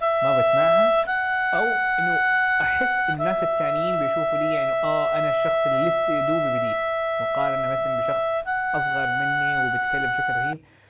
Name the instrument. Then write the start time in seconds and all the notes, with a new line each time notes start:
clarinet
0.00 E5
1.05 F#5
3.17 E5
8.44 F#5